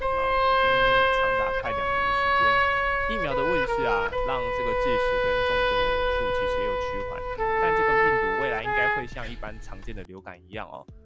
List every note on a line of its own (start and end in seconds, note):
0.00 1.63 C5
1.63 3.28 C#5
3.29 3.67 B4
3.67 4.08 A#4
4.11 7.38 B4
7.38 8.61 A4
8.63 9.04 G#4